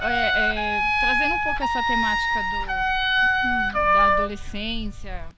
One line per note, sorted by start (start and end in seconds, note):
0.00 0.54 F#5
0.55 1.61 G#5
1.61 2.67 A#5
2.67 3.74 F#5
3.74 4.27 D5